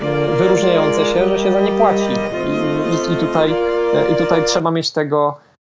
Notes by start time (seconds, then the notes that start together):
0.00 A#3 F4 D5
0.56 G#3
1.15 G3 G4 D#5
2.31 A3 C4 F4
3.46 A#3 D5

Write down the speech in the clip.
wyróżniające się, że się za nie płaci. No. I, i, i, tutaj, e, I tutaj trzeba mieć tego,